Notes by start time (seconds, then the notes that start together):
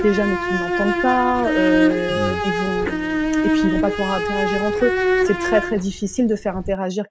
0.00 F4
1.44 D#4
1.90 G#4
2.88 D#4
3.84 G#4
4.80 F#4
5.25 F4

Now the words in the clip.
déjà mais qu'ils n'entendent pas mmh. ils vont et puis ils vont pas pouvoir interagir entre eux c'est très très difficile de faire interagir